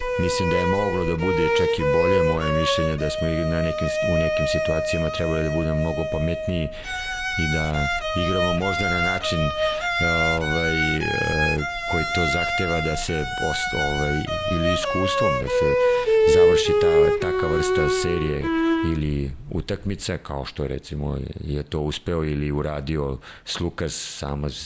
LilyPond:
\new Staff \with { instrumentName = "violin" } { \time 4/4 \tempo 4 = 101 b'2 ais'4 b'4 | cis''4 dis''2.~ | dis''2.~ dis''8 fis''8~ | fis''4 f''8 dis''4 f''4 dis''8~ |
dis''8 f''4 fis''4 gis''4 f''8~ | f''2 fis''2 | dis''4 cis''4 b'4 a'4 | gis'4 fis'2 e'4 | }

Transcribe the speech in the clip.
mislim da je moglo da bude čak i bolje, moje mišljenje da smo na nekim, u nekim situacijama trebali da budemo mnogo pametniji i da igramo možda na način ovaj, e, koji to zahteva da se ovaj, ili iskustvom da se završi ta taka vrsta serije ili utakmica kao što recimo je to uspeo ili uradio Slukas sama